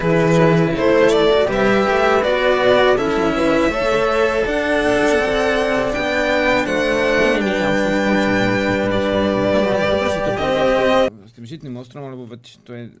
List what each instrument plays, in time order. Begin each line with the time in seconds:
0.00 cello E3 E4, horn G#4, violin B4
0.74 cello A3, horn A4, violin C5
1.10 violin D5
1.30 cello F#4
1.46 cello G3 G4, horn B4
1.52 violin E5
1.89 cello A3
2.22 cello B3 F#4, violin D5
2.96 cello C#4 E4, horn A4, violin E5
3.35 horn B4
3.69 cello A3 A4, horn C#5
4.45 cello D4, horn D5, violin F#5
5.18 cello C4
5.92 cello B3 D4, violin G5
6.65 cello A3, horn C5, violin F#5
7.40 cello G3, horn B4, violin G5
8.91 violin D5
9.63 cello G4
10.36 cello C4, horn C5, violin D#5